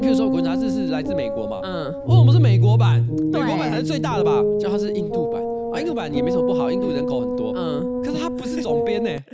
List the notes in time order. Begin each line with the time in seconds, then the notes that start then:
0.00 C4
1.04 C#4
2.07 A#2
3.08 D#3
4.11 G#3
5.10 A#3
6.13 B3
8.66 A#3